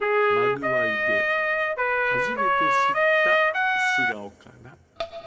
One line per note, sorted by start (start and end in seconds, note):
0.01 0.59 G#4
0.62 1.76 D#5
1.76 2.35 B4
2.36 2.94 C#5
2.94 3.52 D#5
3.54 4.12 F#5